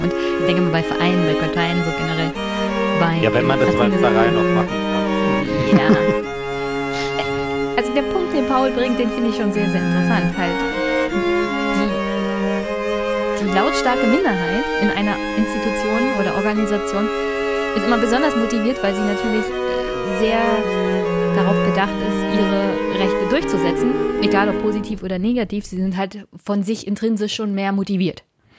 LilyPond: <<
  \new Staff \with { instrumentName = "violin" } { \time 4/4 \tempo 4 = 77 cis''4 dis''4 f''4 dis''8 cis''8 | c''4 cis''4 dis''8 cis''8 c''4 | f''2 dis''2~ | dis''16 gis''4 fis''4 f''4 dis''8.~ |
dis''4~ dis''16 f''4 g''4 gis''8.~ | gis''4~ gis''16 e''2~ e''8. | fis''4 dis''2 cis''4 | dis''4 b'4 ais'8 gis'4. | }
  \new Staff \with { instrumentName = "violin" } { \time 4/4 gis'2. ais'4 | gis'2 ais'4 gis'4~ | gis'1~ | gis'4~ gis'16 ais'8 c''8 cis''4.~ cis''16~ |
cis''16 c''4 cis''8 c''8 ais'4 c''8.~ | c''4~ c''16 cis''2~ cis''8.~ | cis''4 b'2. | ais'4. gis'8 g'4 dis'4 | }
  \new Staff \with { instrumentName = "viola" } { \time 4/4 f'4 dis'4 cis'4 ais4 | dis'4 f'4 dis'2 | cis'2 c'2~ | c'4~ c'16 cis'8 dis'8 f'8 cis'8 ais'8.~ |
ais'16 gis'2 dis'4.~ dis'16~ | dis'16 gis'2.~ gis'8. | fis'2 gis'2 | dis'2 cis'8 b4. | }
  \new Staff \with { instrumentName = "cello" } { \time 4/4 cis'4 c'4 cis'4 g4 | gis4 g8 f8 g4 gis4 | cis2 gis2~ | gis16 f4 ais4 gis4 g8.~ |
g16 gis4 cis'4 dis'4 gis8.~ | gis4~ gis16 cis'2~ cis'8. | ais4 b8 ais8 gis8 fis8 f4 | g4 gis4 dis4 gis,4 | }
>>